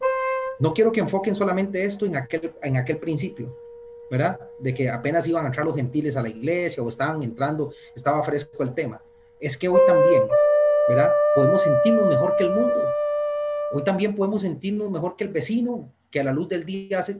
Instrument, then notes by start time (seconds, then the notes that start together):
horn
0.01 C5
0.58 A#4
9.71 C5
10.29 D5